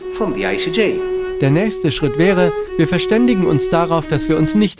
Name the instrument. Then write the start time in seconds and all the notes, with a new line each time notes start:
viola
0.00 F#4
1.98 G#4
2.67 F#4
4.02 D#4